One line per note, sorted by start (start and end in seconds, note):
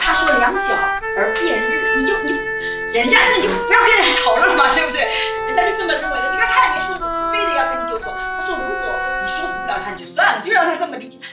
0.02 0.52 F#4
0.53 1.00 G4
1.00 3.00 A4
3.00 3.50 B4
3.50 4.00 A#4
4.02 5.02 B4
5.02 6.00 A4
6.00 6.99 F#4
6.99 7.99 E4
8.01 9.99 F#4